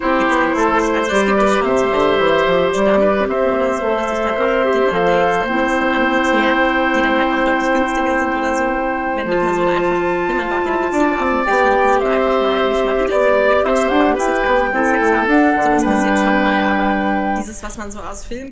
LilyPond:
<<
  \new Staff \with { instrumentName = "flute" } { \time 4/4 \tempo 4 = 110 c''2 d''4 e''4~ | e''4 d''4 e''2~ | e''4 f''4 g''2~ | g''1~ |
g''4 a''2.~ | a''4 g''4 e''2 | d''4 e''8 fis''8 g''2 | fis''4 g''2. | }
  \new Staff \with { instrumentName = "oboe" } { \time 4/4 g'4 a'8 c''4 b'8 c''4~ | c''4. b'8 c''2~ | c''1~ | c''1~ |
c''1 | d''2 c''2 | d''4 c''4 b'4 a'4~ | a'4 b'2. | }
  \new Staff \with { instrumentName = "clarinet" } { \time 4/4 e'2 g'2~ | g'2. a'4 | ais'8 g'8 a'4 e'2~ | e'1~ |
e'4 f'2.~ | f'4 g'2.~ | g'2. e'4 | d'1 | }
  \new Staff \with { instrumentName = "bassoon" } { \time 4/4 c'8 b8 a4 g4 c8 d8 | e8 f8 g4 c'4 a4 | c'4 f4 c'2~ | c'1~ |
c'4 f2 f'8 e'8 | d'8 c'8 b4 c'2 | b4 c'8 d'8 e'8 b8 c'8 a8 | d'8 d8 g2. | }
>>